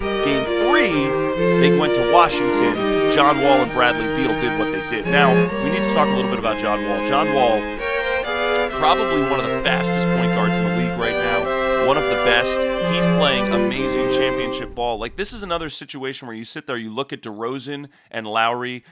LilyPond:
<<
  \new Staff \with { instrumentName = "violin" } { \time 4/4 \tempo 4 = 131 dis''4 d''4 c''2 | d''4 ais'4 dis''4 f''4 | g''2. gis''4 | ais''2 gis''2~ |
gis''4 g''4 f''4 e''4~ | e''4 f''2. | g''4 e''4 f''4 dis''8 d''8~ | d''2 c''2 | }
  \new Staff \with { instrumentName = "violin" } { \time 4/4 ais'2. a'4 | ais'4 f'4 g'4 ais'4~ | ais'2. cis''4~ | cis''2 c''2~ |
c''4 cis''8 c''8 d''4 c''4~ | c''1 | d''4 c''4 d''4 c''4~ | c''4 b'4 g'2 | }
  \new Staff \with { instrumentName = "viola" } { \time 4/4 g'4 f'4 g'4 f'4~ | f'4 d'4 dis'4. d'8 | dis'2. gis4 | ais2 dis'2~ |
dis'4 ais'4 gis'4 g'4~ | g'8 ais'8 a'2. | g'1 | gis'4 g'8 f'8 dis'2 | }
  \new Staff \with { instrumentName = "cello" } { \time 4/4 g8 a8 ais4 dis4 f4 | ais4. gis8 g8 dis8 ais4 | dis2. f4 | g2 gis2~ |
gis4 ais4 b4 c'4 | c4 f2. | b4 c'4 b4 c'4 | f4 g4 c2 | }
>>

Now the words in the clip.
Game three. They went to Washington. John Wall and Bradley Beal did what they did. Now, we need to talk a little bit about John Wall. John Wall, probably one of the fastest point guards in the league right now, one of the best. He's playing amazing championship ball. Like this is another situation where you sit there, you look at DeRozan and Lowry